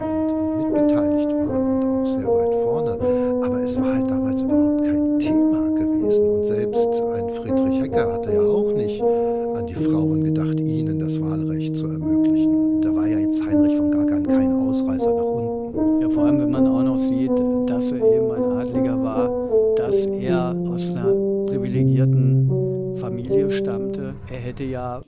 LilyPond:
\new Staff \with { instrumentName = "tuba" } { \time 4/4 \tempo 4 = 80 dis'4 d'4 c'4 ais4 | b4 c'4 d'4 dis'4 | gis4 ais4 c'8 ais8 gis4 | ais4 dis2. |
dis'2 d'4 c'4 | ais4 dis'8 d'8 c'4 b4 | a8 b8 c'8 b8 a8 g8 f4 | g4 c4 fis4 g4 | }